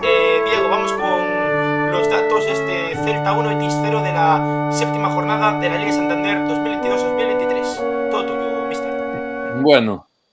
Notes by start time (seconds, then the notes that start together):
0.00 A3 E4 A4 C#5
0.53 G3
0.97 F#3 D4 D5
1.44 D3
1.92 A3 E5
2.47 C#4
2.92 D3 D4 F#5
5.83 D4
6.79 B3 B4
7.75 A#3 C#4 C#5